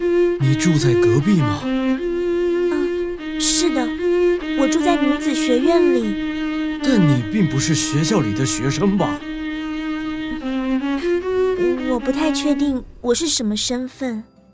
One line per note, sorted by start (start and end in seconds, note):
0.00 0.40 F4
0.40 0.80 D#4
0.80 1.20 F4
1.21 1.38 D#4
1.38 1.58 D4
1.61 1.98 C4
1.98 3.18 F4
3.19 3.98 D#4
3.98 4.38 F4
4.41 4.79 D#4
4.79 5.19 D4
5.19 5.59 D#4
5.60 6.00 F4
6.02 6.79 D#4
6.79 7.18 D4
7.18 8.97 D#4
8.97 9.17 D4
9.21 10.41 D#4
10.41 10.79 C4
10.79 10.99 C#4
11.01 11.21 F4
11.21 11.56 F#4
11.56 11.76 F4
11.79 11.99 D#4
11.99 12.79 C#4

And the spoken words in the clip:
“你住在隔壁吗？”“嗯，是的，我住在女子学院里。”“但你并不是学校里的学生吧？”我不太确定我是什么身份。